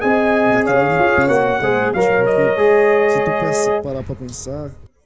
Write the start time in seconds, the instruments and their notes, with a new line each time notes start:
0.00 tuba C4, trombone G#4, horn D#5, trumpet G#5
0.64 tuba C#4, horn C#5, trumpet F5
0.98 tuba F4
1.27 tuba A#3, trombone F#4, trumpet F#5
1.60 tuba G#3, trombone G#4, horn C5
1.93 tuba F#3, trombone A#4, horn C#5, trumpet F5
2.25 trumpet D#5
2.56 tuba G#3, trombone G#4